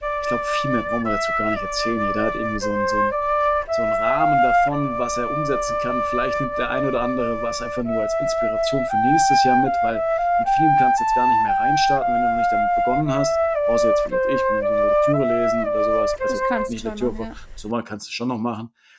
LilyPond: \new Staff \with { instrumentName = "flute" } { \time 4/4 \tempo 4 = 115 d''2 e''4 d''4~ | d''4 c''4 d''4 e''4 | f''4 d''2.~ | d''2. e''4~ |
e''4 g''4. f''8 e''8 f''8 | g''4 a''4 g''4 f''4~ | f''4 e''4 d''4 c''4 | d''4 e''4 d''4 c''4 | }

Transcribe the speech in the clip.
Ich glaube, viel mehr brauchen wir dazu gar nicht erzählen. Jeder hat irgendwie so ein, so ein so ein Rahmen davon, was er umsetzen kann. Vielleicht nimmt der ein oder andere was einfach nur als Inspiration für nächstes Jahr mit, weil mit vielem kannst du jetzt gar nicht mehr reinstarten, wenn du noch nicht damit begonnen hast. Außer jetzt vielleicht ich, nur so eine Lektüre lesen oder sowas. Also das kannst nicht du Lektüre, noch, ja. so mal kannst du schon noch machen.